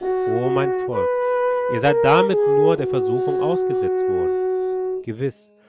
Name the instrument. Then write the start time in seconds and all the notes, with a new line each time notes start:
horn
0.01 F#4
0.91 B4
1.84 A#4
2.30 G#4
2.78 F#4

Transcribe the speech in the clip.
O mein Volk, ihr seid damit nur der Versuchung ausgesetzt worden. Gewiss,